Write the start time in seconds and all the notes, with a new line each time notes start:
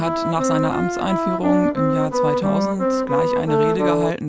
0.00 E4
0.37 C4
0.70 F4
1.07 E4
1.41 D4
1.74 C4
2.10 B3
2.40 G3
2.78 C4
3.06 B3
3.46 A3
3.77 D3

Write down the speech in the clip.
hat nach seiner Amtseinführung im Jahr 2000 gleich eine Rede gehalten.